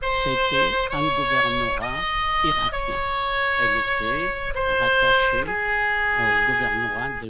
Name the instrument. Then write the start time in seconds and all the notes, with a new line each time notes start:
oboe
0.02 C5
0.90 C#5
1.81 D#5
2.72 C#5
4.55 C5
5.45 G#4